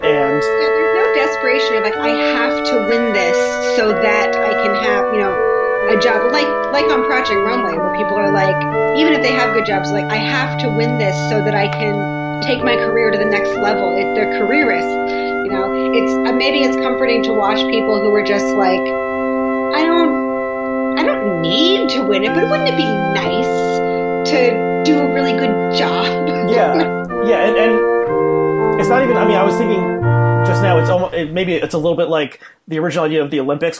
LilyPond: <<
  \new Staff \with { instrumentName = "trumpet" } { \time 4/4 \tempo 4 = 62 e''2 fis''2 | e''4 d''2 cis''4 | d''4 e''4 fis''2~ | fis''4 d''4 f''2 |
e''1~ | e''2. g''4 | f''1 | d''4 c''2 ais'4 | }
  \new Staff \with { instrumentName = "horn" } { \time 4/4 cis''2 d''2 | cis''4 b'2 a'4~ | a'1~ | a'4 g'2.~ |
g'1~ | g'1 | a'1 | f'4 g'4 f'2 | }
  \new Staff \with { instrumentName = "trombone" } { \time 4/4 a'2. b'4 | fis'2 e'2 | d'4. cis'8 d'2~ | d'1 |
c'1~ | c'1~ | c'1 | ais4. a16 g16 a4 d'4 | }
  \new Staff \with { instrumentName = "tuba" } { \time 4/4 a2 d'4 b4 | ais4 b8 a8 gis4 a8 g8 | fis8 d8 a4 d2~ | d4 ais4 b2 |
c'1~ | c'2. e4 | f1 | ais4 dis4 f4 ais,4 | }
>>